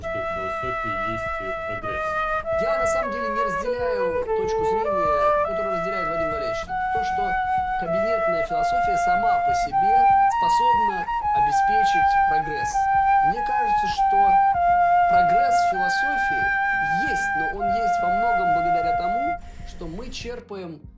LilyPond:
\new Staff \with { instrumentName = "flute" } { \time 4/4 \tempo 4 = 99 e''2. dis''4 | e''4 cis''4 b'4 a'4 | d''4 e''2 fis''4~ | fis''4 e''4 f''2 |
g''4 ais''4 gis''16 ais''16 gis''8 g''4~ | g''8 gis''8 g''4 gis''4 g''4 | f''2 g''2~ | g''4 f''2. | }